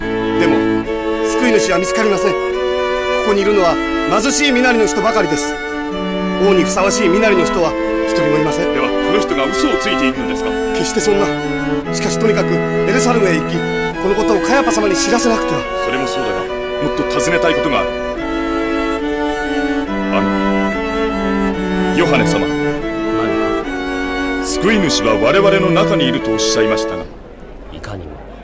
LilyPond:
<<
  \new Staff \with { instrumentName = "violin" } { \time 4/4 \tempo 4 = 71 a'4 cis''2 d''4 | e''4 fis''2 d''4 | e''4 c''4 d''4 e''4 | fis''2 e''2 |
fis''8 gis''2 fis''4 d''8~ | d''4. e''4 fis''4 e''8~ | e''4. fis''4. e''4 | fis''4 d''2 cis''4 | }
  \new Staff \with { instrumentName = "violin" } { \time 4/4 e'4 a'4 cis''4 b'4 | a'1 | b'4 a'4. g'4. | a'2 gis'2 |
a'8 b'4 cis''2 b'8~ | b'4. a'2 b'8~ | b'8 a'2. g'8 | fis'2 b'4 a'4 | }
  \new Staff \with { instrumentName = "viola" } { \time 4/4 cis'4 e'4 fis'2 | e'4 d'2. | b4 e'4 d'4 c'4~ | c'4 d'8 cis'8 b2~ |
b8 e'2 fis'4.~ | fis'4. e'4 d'8 cis'8 d'8~ | d'8 cis'4 d'4. e'4 | cis'4 d'4 e'2 | }
  \new Staff \with { instrumentName = "cello" } { \time 4/4 a,4 a4 ais4 b4 | cis'4 d'2 fis4 | gis4 a4 b4 c'4 | a4 d4 e2~ |
e8 e'8 dis'8 cis'8 b8 ais4 b8~ | b4. cis'4 d'4 g8~ | g8 a8 g8 fis8 e8 d8 a4 | ais4 b4 e4 a4 | }
>>